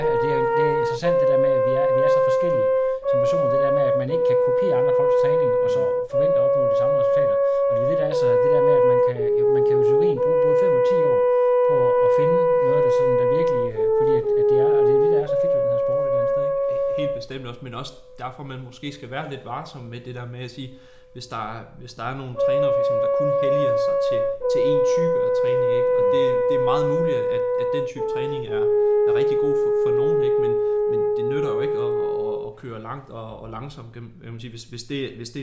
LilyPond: \new Staff \with { instrumentName = "horn" } { \time 4/4 \tempo 4 = 59 ais'4 c''2 cis''4 | b'2 cis''2 | b'4 gis'4 b'2~ | b'4. a'8 gis'4 cis''4~ |
cis''4 b'2.~ | b'2 cis''2 | b'2.~ b'8 a'8 | gis'1 | }